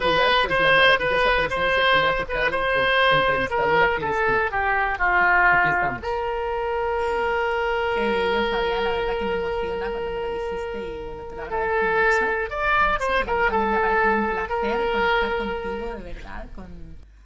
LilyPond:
\new Staff \with { instrumentName = "oboe" } { \time 4/4 \tempo 4 = 120 b'4 c''4 b'4 c''4~ | c''8 b'8 c''2 ais'4 | a'4 g'4 f'2 | ais'1~ |
ais'1~ | ais'2. a'4~ | a'4 d''4 c''8 ais'8 a'4~ | a'4 ais'2. | }